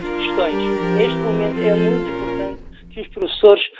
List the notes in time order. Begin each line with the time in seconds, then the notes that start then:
0.00 A#3 D4 F4 A#4
0.49 G3 G4
0.80 F3
1.03 E3 C4
1.52 F3 F4 A4
2.02 A#2 C#4 A#4